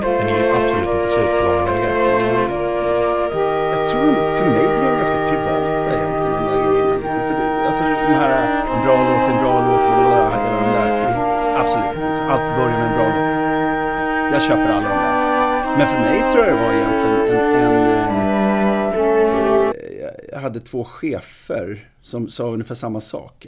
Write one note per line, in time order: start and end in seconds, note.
0.00 0.83 A3
0.00 3.29 F4
0.00 0.84 C5
0.00 0.85 C5
0.83 1.66 A#3
0.83 1.65 A#4
0.83 1.66 D5
1.65 2.49 A3
1.65 2.47 C5
1.65 2.48 C5
2.47 3.31 A#3
2.47 6.17 A#4
2.47 3.29 D5
3.29 7.82 D#3
3.29 7.01 G4
3.29 6.98 D#5
6.18 7.00 G4
7.01 11.11 D#4
7.01 8.65 A#4
7.01 8.66 G5
7.82 8.23 D#4
8.24 8.65 D4
8.65 9.47 C4
8.65 9.47 C5
8.65 9.48 G#5
9.47 10.29 A#3
9.47 10.29 G4
9.47 10.29 G5
10.29 11.09 G#3
10.29 11.11 C5
10.29 11.94 F5
11.09 11.91 A#3
11.09 11.93 D4
11.15 14.82 A#4
11.94 13.97 D#3
11.94 14.82 D#4
11.94 17.29 G5
13.97 14.80 D#4
14.82 15.63 B3
14.82 15.61 D4
14.82 15.63 D5
15.61 16.43 C4
15.61 16.44 D#4
15.61 16.45 C5
16.43 17.25 C#4
16.43 17.26 E4
16.43 16.86 A#4
16.86 18.09 A4
17.29 18.09 D4
17.29 18.93 D4
17.29 18.11 F#5
18.09 18.91 G3
18.09 18.91 B4
18.09 19.72 E5
18.92 19.72 A3
18.92 19.72 C#4
18.92 19.32 A4
19.32 19.72 G4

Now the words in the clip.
Den är ju absolut inte slut på långa vägar. Nej, men... Jag tror de, för mig blir de ganska privata egentligen, de där grejerna. Liksom. För det, alltså de här, en bra låt, en bra låt, blablabla, hela de där. eh, Absolut, liksom. allt börjar med en bra låt. Jag köper alla de där. Men för mig tror jag det var egentligen en, en eh, Eh, jag hade två chefer som sa ungefär samma sak.